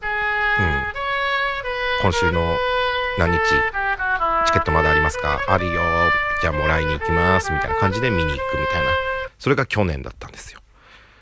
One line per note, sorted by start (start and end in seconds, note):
0.01 0.94 G#4
0.94 1.63 C#5
1.63 2.10 B4
2.12 2.32 A#4
2.32 3.25 B4
3.25 3.71 A4
3.73 3.96 G4
3.98 4.18 F#4
4.18 4.65 E4
4.65 5.12 A4
5.13 5.36 B4
5.37 5.46 C#5
5.46 5.58 C5
5.58 6.51 D5
6.51 6.73 C5
6.73 6.96 B4
7.00 7.43 A4
7.43 7.66 G4
7.67 7.90 A4
7.90 8.36 B4
8.36 9.28 C5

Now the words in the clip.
うん。今週の何日、チケットまだありますか？あるよ。じゃあもらいに行きます。みたいな感じで見に行くみたいな。それが去年だったんですよ。